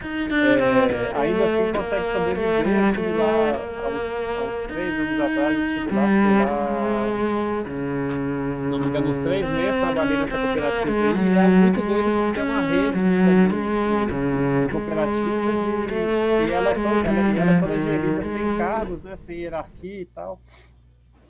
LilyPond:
\new Staff \with { instrumentName = "cello" } { \time 4/4 \tempo 4 = 102 dis'8 d'8 c'8 ais8 a4 ais4 | a8 g8 a4 ais2 | dis'2 g4 gis4~ | gis4 cis2. |
c'4 cis'8 c'8 ais8 gis8 fis4 | gis4 cis'4 fis4 gis4 | cis4 gis2 a4 | ais8 gis8 g8 f8 dis4 gis4 | }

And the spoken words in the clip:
é, ainda assim consegue sobreviver. Eu tive lá há uns, há uns três anos atrás, eu tive lá, fiquei lá uns se não me engano, uns três meses trabalhei nessa cooperativa aí. é muito doido porque é uma rede de, de, de, de cooperativas e, e, ela é to, ela, e ela é toda gerida sem cargos, né, sem hierarquia e tal.